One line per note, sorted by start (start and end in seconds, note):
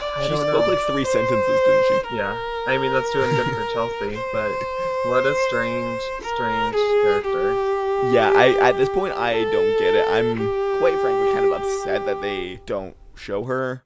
0.00 1.03 D5
1.03 2.03 C5
2.03 4.10 A#4
4.14 6.21 C5
6.23 6.72 A#4
6.72 7.24 G#4
7.24 9.31 G4
9.32 10.35 A4
10.37 12.44 G4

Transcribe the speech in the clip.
I she spoke know. like three sentences, didn't she? yeah, I mean that's doing good for Chelsea, but what a strange, strange character. Yeah, I at this point I don't get it. I'm quite frankly kind of upset that they don't show her.